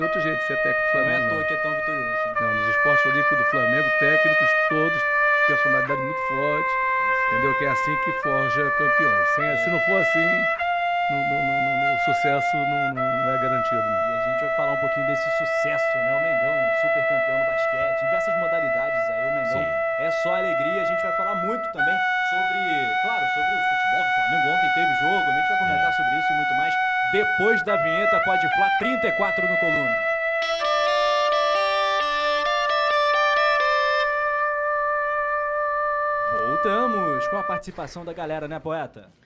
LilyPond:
\new Staff \with { instrumentName = "trumpet" } { \time 4/4 \tempo 4 = 51 dis''2 d''4 dis''4 | d''4 c''2 d''4 | e''4 f''2 e''4~ | e''1~ |
e''2~ e''8 fis''4.~ | fis''2.~ fis''8 e''8 | fis''16 g''16 e''4. d''2~ | d''1 | }